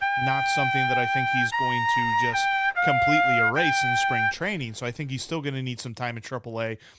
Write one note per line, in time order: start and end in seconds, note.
0.00 1.51 G5
1.51 2.32 A#5
2.32 2.73 G5
2.75 3.54 F5
3.54 4.36 G5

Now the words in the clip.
not something that I think he's going to just completely erase in spring training. So I think he's still going to need some time at AAA.